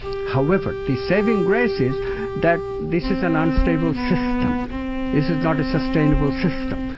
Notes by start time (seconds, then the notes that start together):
0.02 G4
3.01 C4
3.94 B3
4.70 C4